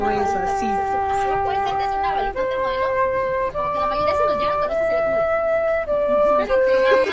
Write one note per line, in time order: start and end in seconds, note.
0.00 2.33 G4
2.34 3.52 C5
3.53 4.68 D5
4.68 5.86 E5
5.86 6.45 D5
6.48 7.04 C5